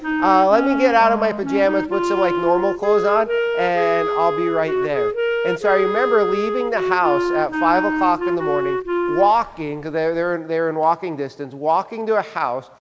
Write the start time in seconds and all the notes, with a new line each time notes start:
0.00 D#4
0.49 C#4
0.96 G#3
1.42 C#4
1.63 D#4
1.88 F4
2.79 G#4
3.25 A#4
3.74 G#4
4.64 F#4
4.91 G#4
5.14 A#4
5.60 G#4
6.73 F#4
7.00 F4
7.48 D#4
8.17 F4
8.36 F#4
8.84 F4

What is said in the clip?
uh, let me get out of my pajamas, put some like normal clothes on, and I'll be right there. And so I remember leaving the house at 5 o'clock in the morning, walking, they're, they're, they're in walking distance, walking to a house.